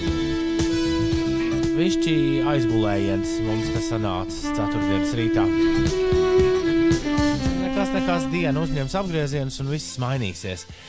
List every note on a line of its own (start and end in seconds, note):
0.00 4.42 E4
4.42 5.16 D4
5.16 5.89 E4
5.89 6.63 F#4
6.63 7.00 E4
7.04 7.38 D4
7.38 8.86 C4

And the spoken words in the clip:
Višķi aizgulējiens mums te sanācis ceturtdienas rītā. Nekas, nekas diena uzņems apgriezienus un viss mainīsies.